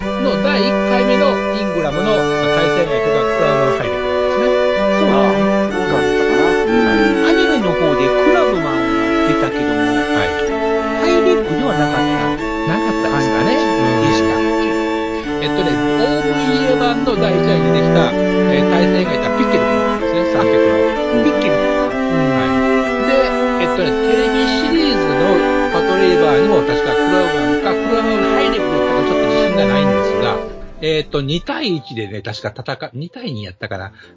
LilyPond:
<<
  \new Staff \with { instrumentName = "violin" } { \time 4/4 \tempo 4 = 63 d''2 fis''4 e''4 | d''2 fis''4 g''8 fis''8 | d''4 e''4 fis''4 e''4 | fis''4 a''2. |
fis''2 d''2 | e''4 c''4 d''4 e''4~ | e''4 fis''4 g''2 | fis''4 e''4 d''2 | }
  \new Staff \with { instrumentName = "violin" } { \time 4/4 b'2 d''4 cis''4 | b'2 a'2 | b'4 a'2.~ | a'8 b'8 cis''2. |
a'2 g'4 a'4 | b'4 a'4. g'4.~ | g'4 a'4 g'4 a'4~ | a'4. g'8 fis'4 b'4 | }
  \new Staff \with { instrumentName = "viola" } { \time 4/4 g'2 a'4. g'8 | fis'4 g'4 fis'4 e'4 | fis'4 e'4 d'4 cis'4 | d'4 e'2. |
d'4 cis'4 b4 d'4 | b4 e'4 d'4 c'4 | b4 c'4 d'4 a4 | d'4 cis'4 d'4 g'4 | }
  \new Staff \with { instrumentName = "cello" } { \time 4/4 g2 d4 a4 | b4 g4 d'4 cis'4 | b4 cis'4 d'4 a4 | d4 a2. |
d2 e4 fis4 | gis4 a4 b4 c'4 | b4 a4 b4 cis'4 | d'4 a4 b8 a8 g8 a8 | }
>>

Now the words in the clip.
の第1回目のイングラムの、まあ、対戦相手がクラウマンハイレクなんですね。そうですね。あそうだったかな。うん。はいアニメの方でクラブマンが出たけども、はい。ハイレックではなかったっなかってたですかね。うんでしたっけ、えっとね、OVA 版の第1話に出てきた、えー対戦相手はピッケル君やったんですね、三脚の。うんピッケルか。うん。はい。で、えっとね、テレビシリーズのパトレーバーにも確かクラウマンか、クラウマンハイレックやったかちょっと自信がないんですが、えっと、2対1でね、確か戦う、2対2やったかな。